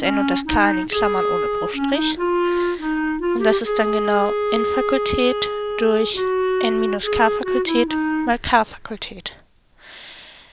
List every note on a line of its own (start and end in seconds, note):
0.00 0.42 C#4
0.44 0.86 D#4
0.90 1.73 G#4
1.73 1.92 C#4
1.92 2.13 D#4
2.16 2.78 F4
2.78 3.19 D#4
3.19 3.39 F4
3.39 3.60 G4
3.63 6.13 G#4
6.13 6.98 F#4
7.02 7.42 G#4
7.42 7.63 F#4
7.65 7.86 E4
7.86 8.28 D#4